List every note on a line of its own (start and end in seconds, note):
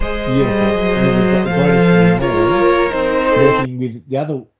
0.00 0.33 G#3
0.00 1.49 G#4
0.00 2.18 C5
0.00 1.45 D#5
0.39 0.74 G3
0.74 1.47 F#3
1.45 2.18 F3
1.45 2.19 A4
1.45 2.18 F5
2.18 2.91 A#3
2.18 2.89 F4
2.18 3.28 A#4
2.18 2.91 C#5
2.89 3.65 C4
2.89 3.63 D#4
2.89 3.64 C5
3.30 3.65 A4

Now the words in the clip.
Beautiful. And then we've got the greatest of them all working with the other